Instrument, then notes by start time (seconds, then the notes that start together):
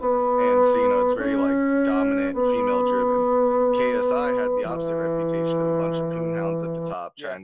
bassoon
0.00 B3
1.17 C#4
2.33 B3
4.64 E3